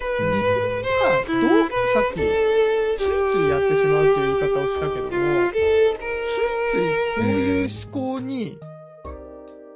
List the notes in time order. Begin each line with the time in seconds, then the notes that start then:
0.00 B4
0.82 C5
1.27 E4
1.70 B4
2.17 A4
2.97 G4
5.10 F4
5.53 A4
6.01 A#4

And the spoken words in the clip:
自分がどう、さっき、ついついやってしまうという言い方をしたけども、ついついこういう思考に